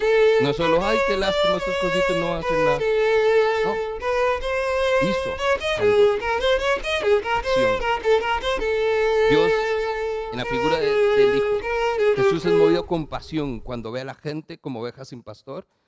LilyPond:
\new Staff \with { instrumentName = "violin" } { \time 4/4 \tempo 4 = 150 a'4. b'8 cis''4 d''4 | cis''2 b'4 a'4~ | a'2 b'4 c''4~ | c''4. cis''8 dis''8 gis'4 ais'8 |
c''8 cis''8 dis''8 gis'8 ais'8 c''4 ais'8 | a'8 ais'8 c''8 a'2~ a'8~ | a'2 ais'4 gis'4~ | gis'4 ais'4 gis'8 g'8 gis'4 | }